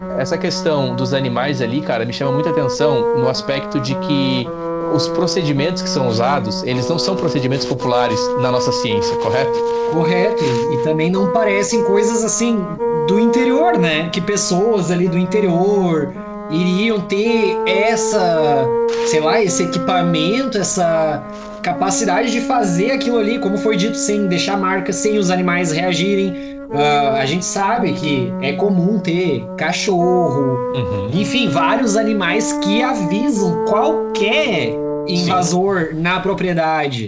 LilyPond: \new Staff \with { instrumentName = "bassoon" } { \time 4/4 \tempo 4 = 54 fis2 b8 ais8 gis8 fis8 | e4 fis4 b,4 b4 | ais2 b8 ais8 gis8 ais8~ | ais8 gis4 fis4 gis4 a8~ |
a8 ais4 c'4 gis4 cis'8~ | cis'1 | a8 gis8 fis2 b4 | cis'4 d'4 a4 d4 | }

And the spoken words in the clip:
Essa questão dos animais ali, cara, me chama muita atenção no aspecto de que os procedimentos que são usados, eles não são procedimentos populares na nossa ciência, correto? Correto, e, e, também não parecem coisas assim do interior, né? Que pessoas ali do interior iriam ter essa, sei lá, esse equipamento, essa capacidade de fazer aquilo ali, como foi dito, sem deixar marca, sem os animais reagirem, Uh, a gente sabe que é comum ter cachorro, uhum. enfim, vários animais que avisam qualquer invasor Sim. na propriedade.